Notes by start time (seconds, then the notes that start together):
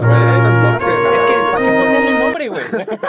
0.00 A#2 C#4 A#4
0.06 F4
0.79 A#3 F4 A#4 C#5
1.55 C4 D#4 D#5